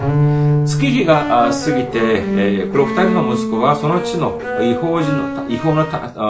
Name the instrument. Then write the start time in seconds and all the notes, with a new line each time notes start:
double bass
0.00 D3
1.10 D4
1.37 C#4
1.60 B3
1.93 A3
2.19 G3
2.76 A3
3.85 A#3
4.42 B3
4.97 C#4
5.49 D#4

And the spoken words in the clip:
月日が過ぎて、この二人の息子はその地の違法人の、違法の